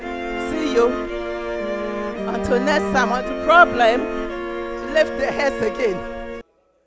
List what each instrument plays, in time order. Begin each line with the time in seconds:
0.00 cello A3, viola C4, violin F4 F5
0.53 violin D#5
1.07 cello A#3, viola A#3, violin D5
1.59 cello G#3
2.15 cello G3, violin G4 D#5
3.22 cello A3, viola C4, violin F4
4.29 cello A#3, viola A#3, violin C#5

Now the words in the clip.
See you. Until next time, until problem, lift the heads again.